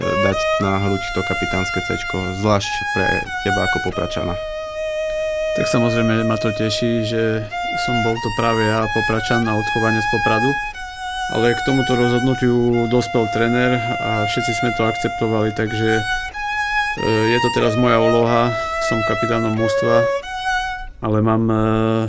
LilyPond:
\new Staff \with { instrumentName = "violin" } { \time 4/4 \tempo 4 = 92 cis''8 dis''8 f''2. | gis''4 fis''4 dis''2~ | dis''2.~ dis''8 f''8~ | f''8 ais''4 gis''8 fis''8 gis''4.~ |
gis''8 fis''2. f''8~ | f''1 | fis''4 gis''4 ais''4 dis''4 | e''2 cis''4 fis''4 | }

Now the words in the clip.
dať na hruď to kapitánske cečko, zvlášť pre teba ako Popračana? Tak samozrejme ma to teší, že som bol to práve ja Popračan na odchovanie z Popradu. Ale k tomuto rozhodnutiu dospel tréner a všetci sme to akceptovali, takže je to teraz moja úloha, som kapitánom mústva, ale mám e,